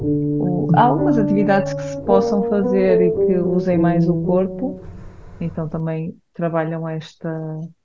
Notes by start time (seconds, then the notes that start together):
0.00 D3
0.97 D4
1.47 C#4
2.07 A#3
2.62 B3
2.87 A3
3.15 G3
3.42 F#3
3.72 E3
4.24 F#3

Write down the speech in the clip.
o, há algumas atividades que se possam fazer e que usem mais o corpo, então também trabalham esta,